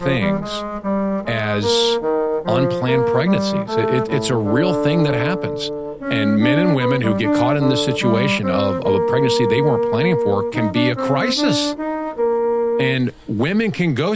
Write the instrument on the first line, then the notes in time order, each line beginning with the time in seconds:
bassoon
0.00 F3
0.20 G3
0.40 G#3
0.83 G3
1.24 G#3
1.61 A#3
2.00 D#3
2.44 F3
2.86 A#3
3.25 G3
3.66 A3
4.07 A2
4.43 D3
6.00 C#4
6.39 D4
6.78 B3
7.02 G3
7.22 D4
7.58 D3
8.00 G3
8.42 C4
8.82 A#3
10.53 D#4
10.73 D4
10.95 C4
11.35 D4
11.77 D#4
12.16 A#3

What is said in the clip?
things as unplanned pregnancies. It, it, it's a real thing that happens. And men and women who get caught in this situation of, of a pregnancy they weren't planning for can be a crisis. And women can go